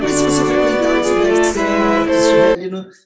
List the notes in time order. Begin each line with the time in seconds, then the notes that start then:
0.00 D3 D4 F#4 D5
0.54 B3
0.79 E4
1.02 F4 G#4
1.16 A3
1.28 A4
1.55 G#3 E4 B4 E5
2.05 A3 A4 C5